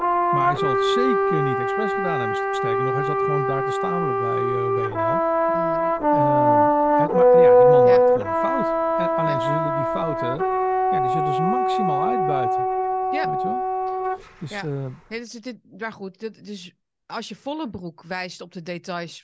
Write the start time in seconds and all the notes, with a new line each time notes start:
0.00 F4
0.55 G4
4.93 E4
6.00 D4
7.11 B3
8.20 E4
10.38 F#4